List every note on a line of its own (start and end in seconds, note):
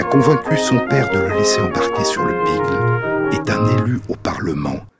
0.00 0.45 A#3
0.00 0.43 F4
0.00 0.44 A#4
0.00 0.43 C#5
0.44 0.86 C4
0.44 0.87 D#4
0.44 0.65 G#4
0.44 0.86 D#5
0.65 0.87 F#4
0.86 1.07 G#3
0.86 1.27 C#4
0.86 1.08 F4
0.86 1.28 F5
1.07 1.28 A#3
1.07 1.31 G4
1.27 1.70 G#3
1.27 1.69 C4
1.27 1.52 G#4
1.27 1.70 D#5
1.52 1.72 F#4
1.69 2.16 A#3
1.69 1.91 C#4
1.69 1.93 F4
1.69 2.13 C#5
1.95 2.16 D#4
1.95 2.16 G4
2.16 2.38 F3
2.16 3.01 F4
2.16 3.01 G#4
2.16 2.59 C5
2.38 2.59 D#3
2.59 2.78 C#3
2.59 3.44 A#4
2.78 2.99 A#2
3.01 3.45 D#3
3.01 3.22 D#4
3.01 3.44 G4
3.24 3.46 C#4
3.44 3.89 G#2
3.44 3.89 C4
3.44 3.87 D#4
3.44 3.89 G#4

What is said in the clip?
a convaincu son père de le laisser embarquer sur le Beagle, est un élu au Parlement